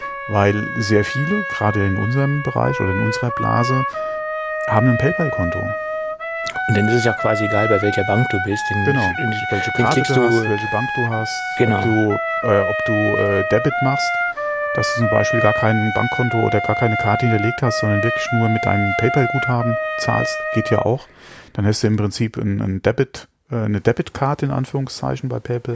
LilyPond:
\new Staff \with { instrumentName = "trumpet" } { \time 4/4 \tempo 4 = 92 cis''1 | b'4 cis''4 dis''2~ | dis''4. e''8 fis''4 e''4 | fis''4 gis''4 fis''2 |
gis''4 fis''4. e''8 dis''4~ | dis''4 f''4 d''4 dis''4 | fis''4 f''2 dis''4 | f''2 dis''2 | }